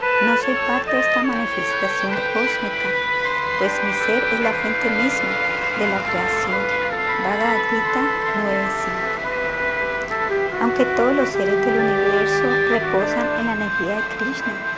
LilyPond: \new Staff \with { instrumentName = "trumpet" } { \time 4/4 \tempo 4 = 143 b'4 cis''4 dis''4 cis''4~ | cis''4 b'2.~ | b'1~ | b'2~ b'8 a'4 b'8~ |
b'8 a'2.~ a'8~ | a'2 b'2 | a'8 g'8 fis'2 g'4~ | g'2~ g'8 fis'8 d'4 | }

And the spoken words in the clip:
no soy parte de esta manifestación cósmica, pues mi ser es la fuente misma de la creación. Bhagavad Gita 9.5 Aunque todos los seres del universo reposan en la energía de Krishna,